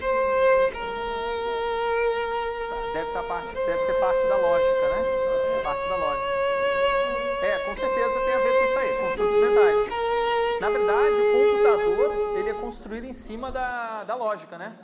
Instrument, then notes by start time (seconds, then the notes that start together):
violin
0.00 C5
0.73 A#4
3.54 C5
5.64 C#5
7.76 C5
9.16 G#4
9.90 A#4
10.60 G#4